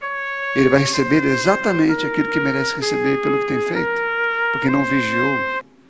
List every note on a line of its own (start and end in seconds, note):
0.01 0.93 C#5
0.93 1.87 C5
1.88 2.81 A#4
2.81 3.74 G#4
3.74 4.67 A#4
4.67 5.61 C5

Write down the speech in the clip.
Ele vai receber exatamente aquilo que merece receber pelo que tem feito, porque não vigiou,